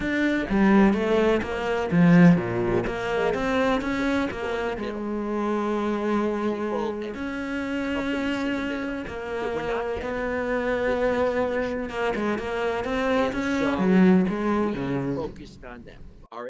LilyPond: \new Staff \with { instrumentName = "cello" } { \time 4/4 \tempo 4 = 126 d'4 g4 a4 ais4 | f4 ais,4 ais4 c'4 | cis'4 ais4 gis2~ | gis2. cis'4~ |
cis'2. ais4~ | ais4 b2.~ | b4 ais8 gis8 ais4 c'4 | cis'4 fis4 gis4 cis4 | }